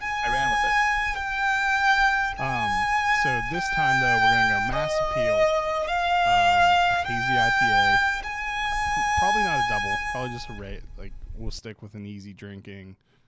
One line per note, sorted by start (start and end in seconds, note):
0.00 1.15 G#5
1.15 2.33 G5
2.37 3.53 G#5
3.53 4.71 G5
4.72 5.87 D#5
5.87 7.04 F5
7.04 8.22 G5
8.23 10.58 G#5